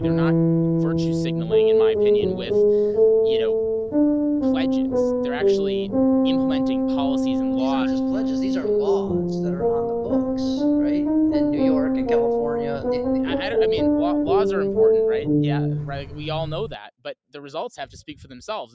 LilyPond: \new Staff \with { instrumentName = "tuba" } { \time 4/4 \tempo 4 = 122 e2. a4 | gis8 fis8 gis4 a2 | d'4 c'4 b4 g4 | c'1~ |
c'4. gis8 g8 f4 ais8~ | ais8 c'4 d'4 dis'8 d'8 c'8~ | c'8 ais4. b8 c'8 cis'8 a8 | d'4 g4 a4 d4 | }